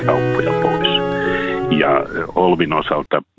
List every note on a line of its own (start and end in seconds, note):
0.00 0.41 B2
0.00 0.43 D#4
0.00 0.41 F#4
0.00 0.81 B4
0.41 0.80 E3
0.41 0.62 E4
0.41 1.42 G#4
0.62 0.82 D#4
0.80 1.20 F3
0.80 2.06 C#4
0.80 1.21 C#5
1.21 1.62 F#3
1.21 1.62 A4
1.42 1.83 F#4
1.62 2.02 C#3
1.62 2.06 G#4
1.83 2.03 F4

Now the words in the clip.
kauppoja pois. Ja Olvin osalta,